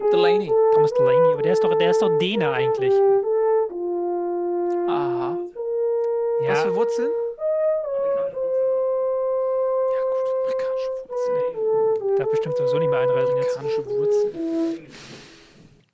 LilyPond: \new Staff \with { instrumentName = "horn" } { \time 4/4 \tempo 4 = 130 gis'4 a'4 b'4 a'4~ | a'4 ais'8 a'8 g'4 a'4 | f'1 | ais'1 |
dis''4 cis''4 c''2~ | c''1 | b'4 a'4 g'8 a'8 b'4~ | b'4. a'8 gis'4 e'4 | }